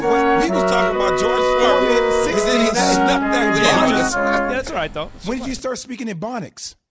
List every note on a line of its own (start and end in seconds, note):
0.00 0.46 A#3
0.00 0.49 C#4
0.00 0.45 C#5
0.00 0.47 F#5
0.47 0.92 F#3
0.47 2.28 F#4
0.47 0.91 A#4
0.47 0.92 E5
0.91 1.84 B3
0.91 2.72 B4
0.91 2.28 D#5
1.86 2.30 A#3
2.28 2.75 G#3
2.28 2.73 G#4
2.28 2.73 E5
2.73 3.20 F#3
2.73 3.68 C#4
2.73 3.20 A#4
2.73 3.19 F#5
3.20 3.66 G#3
3.20 3.88 G#4
3.20 4.11 D#5
3.67 4.12 G#2
3.67 4.11 C4
3.90 4.10 F#4
4.10 4.59 C#3
4.10 4.56 G#3
4.10 4.55 F4
4.10 4.57 C#5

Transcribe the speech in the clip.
What He was talking about George Foreman, Foreman, and 60, then he that- snuck that Ebonics. with yeah, yeah, that's all right though. It's when all did you start speaking in Ebonics?